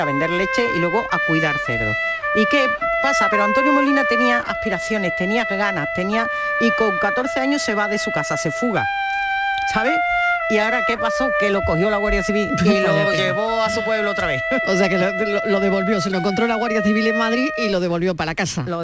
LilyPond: \new Staff \with { instrumentName = "trumpet" } { \time 4/4 \tempo 4 = 108 c''2 d''4 e''4 | d''4 e''4 c''4 d''4 | e''2. d''4~ | d''4 e''2~ e''8. g''16~ |
g''4.~ g''16 f''4 e''4 d''16~ | d''8. e''2 dis''4~ dis''16~ | dis''16 e''2.~ e''8.~ | e''4 fis''4 dis''2 | }